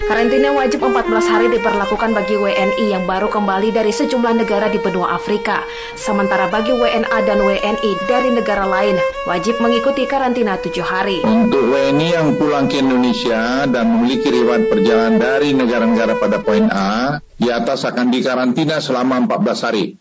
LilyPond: \new Staff \with { instrumentName = "violin" } { \time 4/4 \tempo 4 = 115 gis'4. g'8 f'4 ais'8 c''16 ais'16 | c''2 ais'2~ | ais'2.~ ais'8 c''8~ | c''8 d''4 c''4 cis''4.~ |
cis''8 c''4 cis''2 b'8~ | b'1~ | b'2. a'4~ | a'2 b'4. a'8 | }